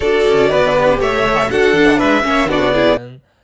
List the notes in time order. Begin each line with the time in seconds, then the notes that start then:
0.00 D4 F#4 A4 D5
0.26 C#4
0.49 B3 B4
0.75 G4
0.99 A3 C#5 E5
1.25 A4
1.49 D4 F#4 A4 F#5
1.76 D4
1.97 G#3 B4 E5
2.22 A#3 C#4 C#5
2.48 B3 D4 F#4 D5
2.73 E4 G#4